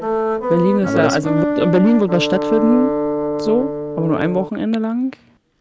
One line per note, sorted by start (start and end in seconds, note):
0.00 0.40 A3
0.40 0.80 B3
0.81 1.22 C#4
1.23 2.04 D4
2.06 4.49 D3